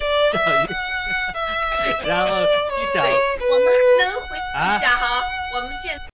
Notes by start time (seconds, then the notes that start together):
0.00 D5
0.32 E5
0.67 F#5
1.34 E5
2.03 D5
2.69 C#5
3.40 B4
4.05 F#5